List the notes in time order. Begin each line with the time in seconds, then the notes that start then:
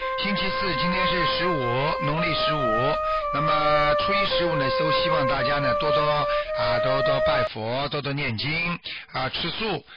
0.00 C5
2.15 D#5
3.21 D5
4.30 C5
5.37 D5
6.44 D#5